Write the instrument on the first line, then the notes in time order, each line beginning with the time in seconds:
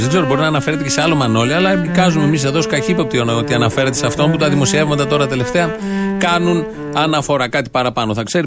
cello
0.00 C4
0.46 C#4
1.42 D4
1.86 F3
2.11 G3
2.32 A3
3.25 D3
3.73 C#3
3.96 D3
4.16 E3
4.40 F#3
4.61 G3
4.89 A3
5.36 B3
5.57 A3
5.79 G3
6.28 A3
6.73 D3